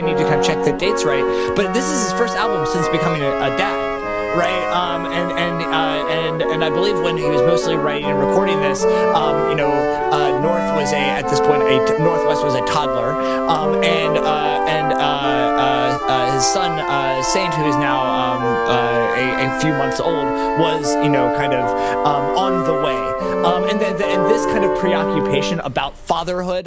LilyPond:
<<
  \new Staff \with { instrumentName = "flute" } { \time 4/4 \tempo 4 = 75 fis'4 cis''2 dis''4 | e''4 dis''4 cis''2~ | cis''4 d''8 cis''8 b'8 cis''8 d''8 e''8 | fis''4 e''8 fis''16 g''16 fis''8 e''8 d''4 |
e''4 d''4 g''4 f''4 | g''4 a''2 g''4~ | g''4 a''4 f''2 | e''4 d''4 c''4 b'4 | }
  \new Staff \with { instrumentName = "viola" } { \time 4/4 cis'4 fis'4 ais'4. c''8 | cis''4 c''4 gis'2 | fis'2 g'4 a'8 g'8 | a'8 fis'8 b'4 a'4. g'8~ |
g'2. d''4~ | d''8 c''4. d''2 | c''8 ais'8 a'2 g'4~ | g'4 a'4 g'8 fis'8 g'4 | }
  \new Staff \with { instrumentName = "trombone" } { \time 4/4 ais4 cis'4 fis'2 | gis'4. fis'8 e'2 | cis'4 b8 cis'8 d'4 a4 | d'2 c'4 d'4 |
c'4 ais8 c'8 d'8 e'8 a'4 | g'4 f'2. | e'2 d'2 | c'4. a8 d'2 | }
  \new Staff \with { instrumentName = "bassoon" } { \time 4/4 fis4 ais4 fis4 dis4 | cis4 gis,4 cis4 cis'8 b8 | ais4 b8 a8 g4 fis8 e8 | d4 g4 a4 b4 |
c'4 g8 a8 b8 c'8 d'4 | e'4 f'8 e'8 d'8 c'8 ais4 | c'4 cis'4 d'4 b4 | c'4 fis4 d4 g4 | }
>>